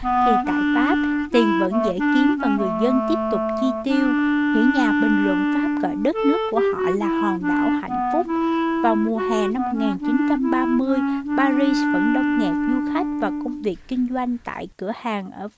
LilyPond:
\new Staff \with { instrumentName = "clarinet" } { \time 4/4 \tempo 4 = 140 b4 d'2 e'4 | a8 d'4 cis'8 a2~ | a4 d'2.~ | d'2~ d'16 a'4 g'8 fis'16~ |
fis'16 e'4 d'4 b4 e'8.~ | e'4~ e'16 fis'4 b8 cis'8 d'8.~ | d'16 e'4 cis'4 d'4.~ d'16~ | d'1 | }